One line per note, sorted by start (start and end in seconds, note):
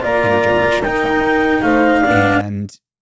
0.00 0.81 A#3
0.00 0.80 F4
0.00 0.82 D5
0.00 0.82 A#5
0.81 1.61 D#4
0.81 2.04 D#4
0.81 1.62 A#4
0.81 1.62 G5
1.62 2.02 A3
1.62 2.00 C5
1.62 2.41 F5
2.00 2.41 B3
2.00 2.41 D4
2.00 2.40 D5